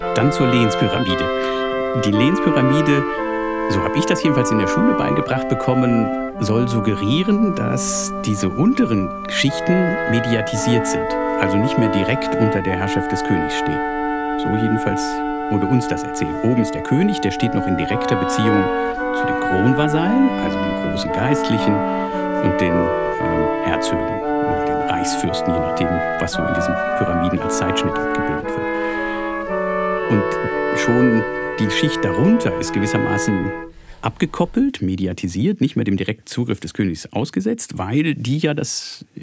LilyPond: <<
  \new Staff \with { instrumentName = "flute" } { \time 4/4 \tempo 4 = 57 f''4 e''4 d''4 c''4 | d''4 e''4 d''2~ | d''4 e''2. | fis''2.~ fis''8 e''8 |
fis''2.~ fis''8 e''8~ | e''4 d''4 e''4 fis''4 | e''4 d''4 cis''4 b'8 cis''8 | d''8 cis''8 b'2. | }
  \new Staff \with { instrumentName = "oboe" } { \time 4/4 c''2 a'2 | g'1~ | g'4 gis'4 a'2~ | a'1~ |
a'4 cis''4 fis'4 b'4 | a'1~ | a'8 gis'8 fis'4 e'8 fis'8 gis'4 | a'2. gis'4 | }
  \new Staff \with { instrumentName = "clarinet" } { \time 4/4 a'4 g'4 f'4 e'4 | d'4 c'4 b2~ | b2 cis'8 d'8 e'8 cis'8 | d'1~ |
d'4 cis'4 d'2 | cis'4 d'8 fis'8 e'4 d'8 cis'8 | b4 a8 b8 cis'8 d'8 e'4 | fis'2 e'2 | }
  \new Staff \with { instrumentName = "bassoon" } { \time 4/4 f4 c'4 d'4 a4 | b4 c'4 g2~ | g4 e4 a8 b8 cis'8 a8 | d'1~ |
d'8 cis'8 b8 ais8 b8 a8 g4 | a8 g8 fis8 e8 d8 cis8 d4 | e4 fis8 gis8 a4 gis4 | fis8 e8 d4 e2 | }
>>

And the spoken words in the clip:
Dann zur Lehnspyramide. Die Lehnspyramide so habe ich das jedenfalls in der Schule beigebracht bekommen, soll suggerieren, dass diese unteren Schichten mediatisiert sind also nicht mehr direkt unter der Herrschaft des Königs stehen. So jedenfalls wurde uns das erzählt. Oben ist der König, der steht noch in direkter Beziehung zu den Kronvasallen, also den großen Geistlichen und den ähm, Herzögen oder den Reichsfürsten, je nachdem, was so in diesen Pyramiden als Zeitschnitt abgebildet wird. Und schon die Schicht darunter ist gewissermaßen abgekoppelt, mediatisiert, nicht mehr dem direkten Zugriff des Königs ausgesetzt, weil die ja das